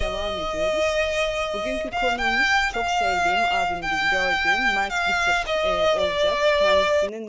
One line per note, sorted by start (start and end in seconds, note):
0.00 1.91 D#5
1.91 2.18 F5
2.18 2.72 G5
2.73 3.81 F5
3.81 4.89 G5
4.89 5.44 F5
5.46 5.98 D#5
5.98 7.07 D5